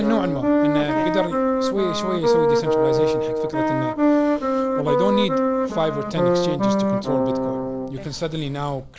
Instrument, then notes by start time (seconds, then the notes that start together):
bassoon
0.00 C#3
0.41 D4
0.87 D#4
1.30 C4
1.75 G#3
2.21 A#3
2.62 D#3
3.52 D#4
3.96 D4
4.40 C4
4.84 B3
5.27 C4
5.69 G#3
6.15 F3
6.58 G3
7.02 C3